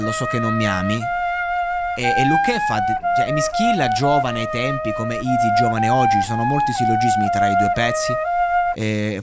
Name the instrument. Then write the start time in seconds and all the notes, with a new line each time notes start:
flute
0.00 D#5
0.99 F5
2.02 G5
2.49 G#5
2.73 F#5
3.02 F5
3.25 D#5
3.51 F5
3.74 F#5
4.01 F5
4.23 D#5
5.24 F5
5.75 G5
6.26 G#5
6.75 F#5
7.25 F5
7.74 D#5
8.24 F5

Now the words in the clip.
lo so che non mi ami. E, e Luque fa. Cioè, Emischilla, giovane ai tempi, come Easy, giovane oggi, ci sono molti sillogismi tra i due pezzi. Eh,